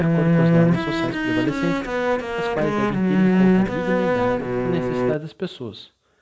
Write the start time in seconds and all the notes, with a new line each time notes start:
0.00 E3
0.74 E4
1.11 D#4
1.48 C#4
1.85 B3
2.20 A#3
2.60 G#3
2.93 F#3
3.68 B3
4.40 B2